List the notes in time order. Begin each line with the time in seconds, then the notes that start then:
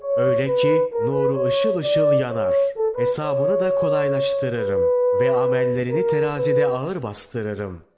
0.00 C#5
0.45 B4
0.91 A#4
1.12 B4
1.33 C#5
1.81 D5
2.28 C#5
2.75 A4
2.94 B4
3.20 C#5
4.56 B4
5.88 A#4
6.36 B4